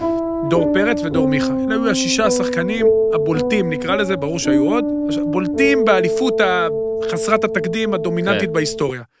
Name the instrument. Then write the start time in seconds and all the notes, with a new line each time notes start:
tuba
0.00 E4
0.56 D4
1.13 C4
2.22 B3
2.78 A3
3.33 B3
3.87 C#4
4.44 D4
5.54 A3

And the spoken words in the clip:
דור פרץ ודור מיכה. אלה היו השישה השחקנים הבולטים, נקרא לזה, ברור שהיו עוד, בולטים באליפות חסרת התקדים הדומיננטית כן. בהיסטוריה.